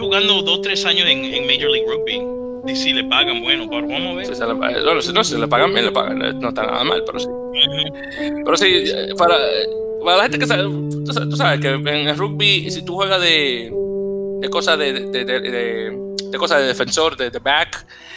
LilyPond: \new Staff \with { instrumentName = "tuba" } { \time 4/4 \tempo 4 = 114 g2 c'8 b8 a4 | b4 c'4 f'8 e'8 d'8 c'8 | b8 c'8 a8 f8 d8 g4 c'8~ | c'8 b8 a8 b4 cis'4 d'8~ |
d'8 g4 a2 d8~ | d1 | fis2 g2~ | g1 | }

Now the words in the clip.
jugando dos, tres años en, en Major League Rugby. Y si le pagan, bueno, pero vamos a ver. Si se le, eh, no, si no, si le pagan bien, le pagan. No está nada mal, pero sí. Pero sí, eh, para, para la gente que sabe, tú sabes que en rugby, si tú juegas de, de cosas de, de, de, de, cosas de defensor, de, back,